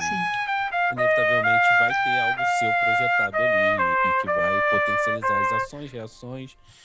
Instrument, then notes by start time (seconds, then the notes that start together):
trumpet
0.00 G#5
0.47 G5
0.71 F5
0.97 D#5
1.43 F5
1.89 G5
2.37 F5
3.33 D#5
3.78 C5
4.26 D5
5.22 C5